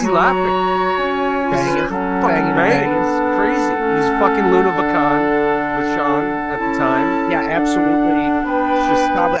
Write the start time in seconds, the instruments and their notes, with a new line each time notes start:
0.00 bassoon F#3, clarinet F#4, oboe C#5, flute A#5
0.97 bassoon C#4, flute G#5
1.41 clarinet F4
1.65 oboe B4
1.88 bassoon F#3, clarinet C#4, oboe A4, flute F#5
2.82 bassoon B3, clarinet D4
3.77 bassoon A3, clarinet C#4
4.71 bassoon D3, clarinet D4
6.56 bassoon C#4, clarinet E4, flute A5
7.52 clarinet D4, bassoon D4, flute F#5
8.43 bassoon B3, oboe B4, flute G5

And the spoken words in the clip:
he laughing? Banging, fucking banging, banging. banging. Crazy. He's fucking Luna Vachon with Sean at the time. Yeah, absolutely. Just Probably,